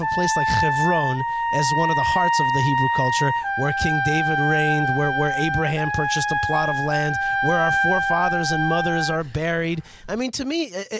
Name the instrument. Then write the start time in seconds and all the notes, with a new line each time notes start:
clarinet
0.00 A5
1.15 A#5
3.42 G5
5.74 G#5
6.89 G5